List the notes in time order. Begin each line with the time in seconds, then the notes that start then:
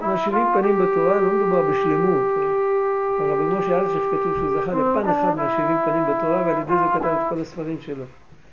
0.00 E4
0.31 F4
0.62 G4
4.70 C4
5.05 D4
5.37 E4
6.68 F4
7.02 E4